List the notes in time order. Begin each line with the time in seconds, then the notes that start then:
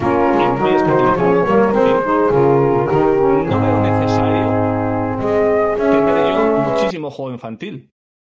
0.00 A#3 C#4 F4 A#4
0.32 G#3
0.58 F#3 D#4 F#4
0.86 D#3 C5
1.05 F#3
1.15 F3 C#4 G#4 C#5
1.44 G3 A#3 A#4
1.72 G#3 C4 C5
2.04 D#4 G#4
2.30 C#3 F4 A#4
2.87 D#3 D#4 G4
3.18 C#4
3.43 G#2 C4 D#4 G#4
5.19 G#3 G#4 D#5
5.77 C#4 E5
6.08 B3
6.34 A3 A4
6.61 G#3 B4